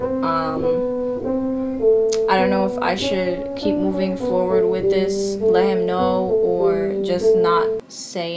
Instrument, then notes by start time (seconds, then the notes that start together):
tuba
0.00 C4
0.61 B3
1.24 C4
1.79 A3
2.37 B3
3.01 C#4
3.62 D4
3.91 C#4
4.20 B3
4.49 A3
4.81 G3
5.40 A3
5.98 B3
6.28 A3
6.58 G3
7.20 A3